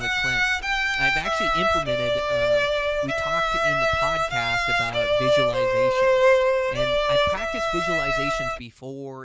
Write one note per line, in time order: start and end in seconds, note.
0.00 0.61 F#5
0.62 1.23 G5
1.24 1.85 E5
1.85 3.08 D5
3.08 4.30 E5
4.30 4.91 F5
4.93 5.52 D5
5.52 6.74 C5
6.74 7.36 D5
7.37 8.59 E5